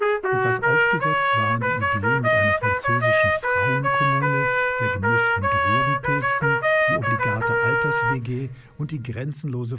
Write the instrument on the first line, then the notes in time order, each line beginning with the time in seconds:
trumpet
0.00 G#4
0.23 F#4
0.61 A#4
1.00 C#5
1.61 B4
1.80 C#5
2.03 A#4
2.23 D#5
2.61 B4
2.83 C#5
3.01 D#5
3.42 B4
3.82 C#5
4.21 B4
5.03 A#4
5.41 C#5
6.03 B4
6.21 C#5
6.41 A#4
6.61 D#5
7.02 C#5
7.18 B4
7.40 A#4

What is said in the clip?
Etwas aufgesetzt waren die Ideen mit einer französischen Frauenkommune, der Genuss von Drogenpilzen, die obligate Alters-WG und die grenzenlose